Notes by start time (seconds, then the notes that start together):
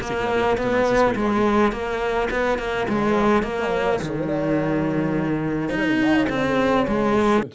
0.00 A#3
0.57 B3
1.15 G#3
1.71 A#3
2.30 B3
2.58 A#3
2.88 G#3
3.42 A#3
4.02 D#3
5.69 D#4
6.29 C4
6.87 G#3